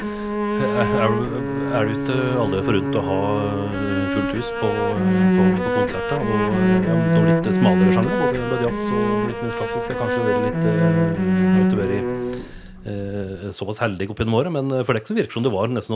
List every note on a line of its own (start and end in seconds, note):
0.00 1.24 G#3
1.25 3.72 C#3
3.72 4.34 C#4
4.37 4.96 A#3
4.96 5.57 F#3
5.57 5.88 B3
5.90 6.20 A#3
6.20 6.51 G#3
6.51 6.82 F#3
6.85 7.43 E3
7.43 8.03 F#3
8.03 8.34 B3
8.37 8.68 A#3
8.69 9.29 G#3
9.29 9.91 A#3
9.92 10.52 B3
10.52 11.14 E3
11.16 11.77 F#3
11.77 12.39 B2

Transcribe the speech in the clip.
er du, er det ikke alle forunt å ha eh, fullt hus på, eh, på, på konserter. Og eh, ja, noen litt smalere sjangre, både, jazz og ikke minst klassisk, har kanskje vært litt eh, Har ikke vært eh, såpass heldig opp gjennom året, men for deg så virker det som det var nesten